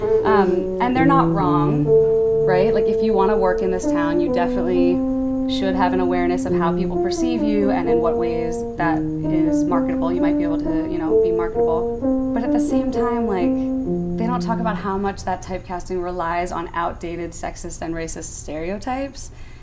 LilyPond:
\new Staff \with { instrumentName = "tuba" } { \time 4/4 \tempo 4 = 130 a8 g8 fis4 e4 d4 | a1~ | a16 d'4 b4 c'4.~ c'16~ | c'2 f4 f'8 e'8 |
d'8 c'8 ais2 dis4 | dis'8 d'8 c'4 d'4 dis'4 | a4 ais4 c'4 d'8 c'8 | ais4 c'4 f2 | }